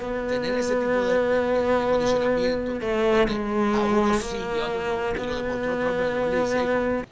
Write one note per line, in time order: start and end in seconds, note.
0.00 2.80 B3
2.80 3.27 A3
3.28 4.21 G#3
4.21 5.14 A#3
5.16 7.04 B3